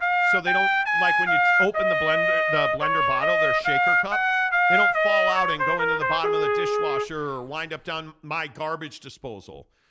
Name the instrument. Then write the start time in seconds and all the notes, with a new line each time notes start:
trumpet
0.00 F5
0.45 G5
0.85 G#5
1.26 F5
1.74 D#5
2.79 C#5
3.20 D#5
3.64 F5
4.10 F#5
4.51 F5
4.93 D#5
5.34 C#5
5.59 C5
5.79 A#4
6.00 C5
6.24 G#4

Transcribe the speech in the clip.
so they don't like when you open the blender the blender bottle, their shaker cup, they don't fall out and go into the bottom of the dishwasher or wind up down my garbage disposal,